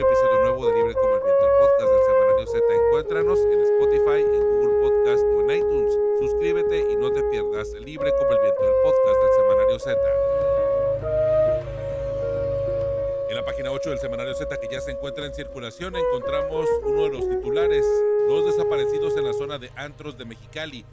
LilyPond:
\new Staff \with { instrumentName = "horn" } { \time 4/4 \tempo 4 = 98 c''4 ais'8 c''8 cis''4 c''4 | ais'4 gis'2.~ | gis'1~ | gis'4 cis''4 c''2 |
cis''2 dis''4 cis''4~ | cis''1~ | cis''2 b'8 cis''8 ais'8 gis'8 | fis'8 gis'2.~ gis'8 | }